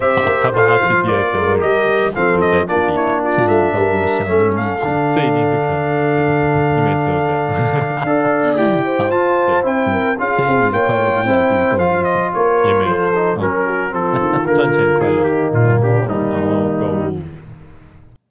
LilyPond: <<
  \new Staff \with { instrumentName = "trumpet" } { \time 4/4 \tempo 4 = 112 e''4 f''4 d''4 dis''4 | f''8 dis''8 d''8 cis''8 d''8 e''4.~ | e''8 f''2.~ f''8~ | f''1 |
g''4 a''4 g''4 f''4 | g''2 f''8 dis''8 cis''4 | c''4 ais'4 a'4 ais'4 | gis'8 g'8 f'8 g'8 dis'2 | }
  \new Staff \with { instrumentName = "horn" } { \time 4/4 c''2~ c''8 ais'4. | a'4 f'8 e'8 f'4 ais'4 | a'1~ | a'2. d''4~ |
d''8 c''2 ais'8 gis'4 | cis''4 c''2 ais'4 | a'4 ais'8 fis'8 f'2~ | f'8 dis'4 d'8 ais2 | }
  \new Staff \with { instrumentName = "trombone" } { \time 4/4 g'4 f'2 g'4 | c'4 d'2. | cis'4 d'2.~ | d'2. a'4 |
g'4 f'4 e'4 f'4~ | f'4 e'4 f'2~ | f'8 dis'8 cis'4 c'4 ais4~ | ais2 g2 | }
  \new Staff \with { instrumentName = "tuba" } { \time 4/4 c'8 ais8 a8 f8 ais8 gis8 g4 | f4 ais4. a8 g4 | a4 d2.~ | d2. d'4 |
e'4 f'4 c'4 cis'8 c'8 | ais4 c'4 f4 ais4 | f4 fis4 f8 dis8 d4 | dis4 ais,4 dis2 | }
>>